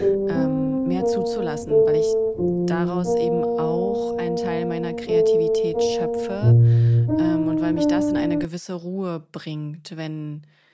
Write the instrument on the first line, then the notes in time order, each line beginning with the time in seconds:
tuba
0.00 G3
0.34 C4
0.99 A#3
1.69 A3
2.38 F3
3.04 A#3
5.07 A3
5.74 A#3
6.41 A#2
7.08 D#4
7.76 D4